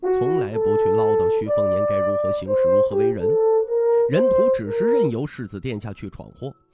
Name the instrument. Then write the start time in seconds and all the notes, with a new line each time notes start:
horn
0.02 F#4
0.52 A4
1.46 D5
2.46 C5
2.91 G4
3.19 A4
3.67 A#4
4.12 C5
4.66 A#4